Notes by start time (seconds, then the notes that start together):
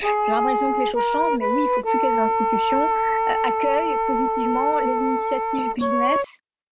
0.01 G#4
0.93 A#4
1.38 B4
1.83 A4
5.78 C#5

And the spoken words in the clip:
J'ai l'impression que les choses changent, mais oui, il faut que toutes les institutions accueillent positivement les initiatives business